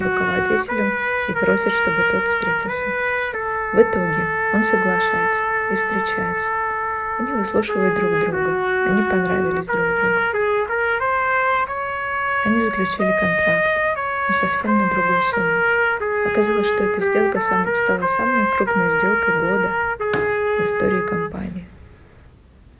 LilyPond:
\new Staff \with { instrumentName = "trumpet" } { \time 4/4 \tempo 4 = 90 fis'4 b'4 ais'2 | b'4 a'2.~ | a'2.~ a'8 gis'8~ | gis'8 fis'2 ais'4 gis'8 |
ais'8 c''4 cis''2 dis''8~ | dis''4 cis''4 c''4 ais'4 | gis'4. g'8 a'8 ais'8 c''4 | ais'2 gis'2 | }